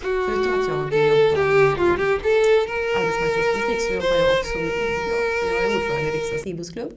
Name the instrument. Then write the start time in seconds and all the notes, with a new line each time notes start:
violin
0.02 F#4
0.91 A4
1.35 G4
1.77 F4
1.97 G4
2.23 A4
2.66 A#4
3.99 C5
4.43 A#4